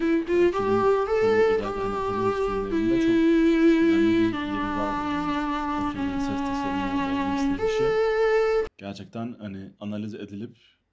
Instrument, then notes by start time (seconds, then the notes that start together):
viola
0.00 E4
0.27 F4
0.53 G4
1.07 A4
1.63 G4
2.71 E4
4.32 D4
5.95 C#4
7.58 A4